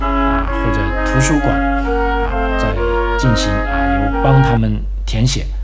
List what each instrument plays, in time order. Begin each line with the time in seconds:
0.00 bassoon C#3, clarinet C#4, oboe E4, flute G#4
0.44 bassoon C#4, clarinet E4, oboe G#4, flute C#5
0.87 bassoon C4, flute D#5
0.94 clarinet D#4
1.37 bassoon C#4, clarinet C#4, flute F5
1.83 bassoon A#3, oboe A#4, flute F#5
2.29 bassoon A3, clarinet C4, oboe C5, flute F5
2.49 flute D#5
2.73 bassoon A#3, clarinet F4, oboe A#4, flute C#5
3.20 bassoon C4, clarinet D#4, flute D#5
3.41 oboe G#4
3.65 bassoon C#4, clarinet C#4, flute F5
4.11 bassoon A#3, oboe A#4, flute G5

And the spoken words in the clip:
啊或者图书馆啊，在进行啊，由帮他们填写